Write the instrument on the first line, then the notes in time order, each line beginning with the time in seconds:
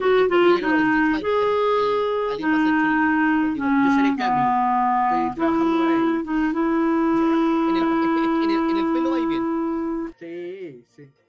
clarinet
0.00 F#4
0.29 F4
0.60 D#4
1.20 G#4
2.39 D#4
3.56 C#4
4.16 B3
5.36 E4
6.24 D#4
6.53 E4